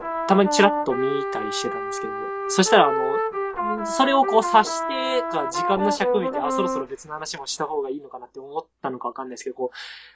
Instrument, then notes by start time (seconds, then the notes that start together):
trombone
0.00 E4
0.42 D4
0.90 G4
2.65 A4
3.32 G4
3.56 F4
3.77 E4
4.22 G4
4.42 F4
4.66 E4
5.54 F4
5.78 D4
5.99 B3
6.20 C4
6.32 D4
6.41 C4